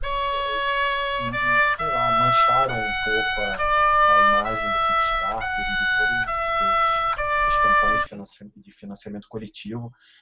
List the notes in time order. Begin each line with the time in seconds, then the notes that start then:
0.02 C#5
1.31 D5
1.78 E5
2.67 F#5
3.57 D5
4.44 E5
5.40 F#5
6.26 E5
7.16 D5